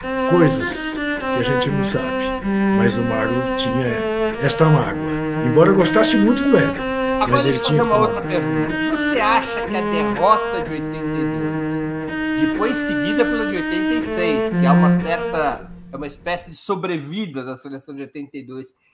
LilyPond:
\new Staff \with { instrumentName = "cello" } { \time 4/4 \tempo 4 = 124 c'4~ c'16 f'16 dis'8 d'8 c'8 b8 g8 | c'4 g4 c'2 | a4 ais4 dis2 | dis'4 cis'4 c'4 ais4~ |
ais4 dis4 dis'8 d'8 c'8 ais8 | gis4 ais4 dis2~ | dis4 dis'4 d'2 | dis'4 a4 f4 ais4 | }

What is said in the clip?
Coisas que a gente não sabe. Mas o Magro tinha esta mágoa. Embora gostasse muito do Éder. Agora deixa eu fazer uma outra mágoa. pergunta. Você acha que a derrota de 82, depois seguida pela de 86, que é uma certa. é uma espécie de sobrevida da seleção de 82,